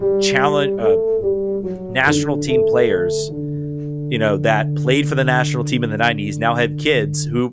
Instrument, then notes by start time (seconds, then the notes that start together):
tuba
0.00 G3
0.81 A3
1.21 G3
1.63 F#3
2.06 D3
2.48 A3
3.28 D3